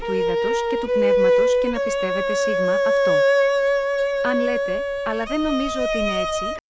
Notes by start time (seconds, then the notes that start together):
0.00 A#4
0.87 B4
1.74 C#5
5.26 D#5